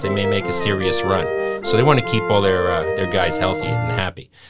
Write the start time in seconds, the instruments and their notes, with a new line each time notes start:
0.00 tuba G3, trombone C4, horn A#4, trumpet E5
0.19 trombone A#3
0.39 tuba F3, trombone C4, horn A4, trumpet F5
0.59 trumpet D#5
0.79 tuba A#3, trombone A#3, horn F4, trumpet D5
1.04 tuba G#3
1.19 tuba G3, horn G4, trumpet D#5
1.61 tuba A3, trombone C4, horn F4, trumpet F5
2.02 tuba F3, trombone F4, horn A4
2.41 tuba A#3, horn A#4, trumpet D5
2.80 tuba G3, trombone A#3, trumpet D#5
3.02 tuba F3
3.18 tuba D#3, trombone D#4, trumpet F5
3.63 tuba A#2, trombone D4
3.83 horn G#4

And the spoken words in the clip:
They may make a serious run. So they want to keep all their uh, their guys healthy and happy.